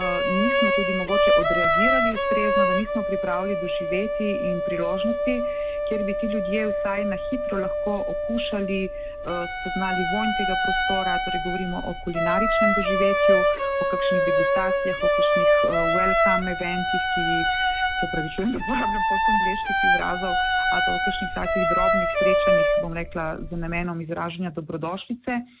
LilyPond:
\new Staff \with { instrumentName = "violin" } { \time 4/4 \tempo 4 = 84 cis''4. d''8 e''4 cis''4 | d''1~ | d''1~ | d''4 fis''2.~ |
fis''4 e''4 d''4 cis''4~ | cis''4 d''4 e''4 fis''4~ | fis''2 a''4. g''8 | fis''2 e''4 d''4 | }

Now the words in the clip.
nismo tudi mogoče odreagirali ustrezno, da nismo pripravili doživeti in priložnosti, kjer bi ti ljudje vsaj na hitro lahko okušali, spoznali vonj tega prostora, torej govorimo o kulinaričnem doživetju, o kakšnih degustacijah, o kakšnih welcome eventih, ki se upravičujem, da uporabljam toliko angliških izrazov, ali pa v kakšnih takih drobnih srečanjih, bom rekla, z namenom izražanja dobrodošlice,